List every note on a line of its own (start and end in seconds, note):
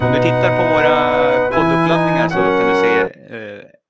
0.00 0.76 B2
0.00 1.51 D#4
0.00 2.30 B4
0.00 1.51 F#5
0.76 1.53 B3
1.51 2.32 E3
1.51 1.89 E4
1.51 2.28 G#5
1.92 2.30 D#4
2.30 3.08 F#3
2.30 3.08 C#4
2.30 3.08 A#4
2.30 3.07 F#5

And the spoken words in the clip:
Om du tittar på våra podduppladdningar så kan du se eh,